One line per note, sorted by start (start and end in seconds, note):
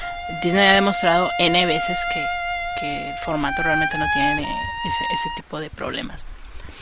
0.00 3.44 F5
3.45 3.90 G5
3.90 4.39 G#5
4.42 5.40 A#5